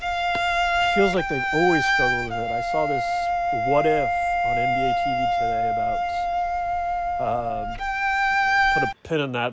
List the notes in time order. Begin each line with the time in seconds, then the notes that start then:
0.00 F5
1.16 G5
2.30 F5
7.78 G5